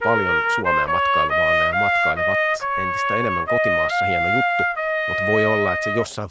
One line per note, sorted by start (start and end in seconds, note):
0.00 0.64 A#4
0.64 0.86 C5
0.87 1.29 C#5
1.29 1.72 D#5
1.72 2.15 F5
2.15 2.59 D#5
2.60 3.46 C#5
3.46 3.89 D#5
3.89 4.75 F5
4.75 6.05 D#5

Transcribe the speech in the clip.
paljon Suomea matkailumaana ja matkailevat entistä enemmän kotimaassa. Hieno juttu, mutta voi olla, että se jossain